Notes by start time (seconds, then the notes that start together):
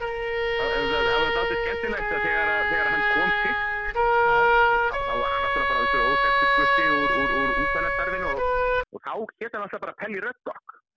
0.00 A#4
1.97 G#4
3.94 A#4
4.92 C#5
8.37 B4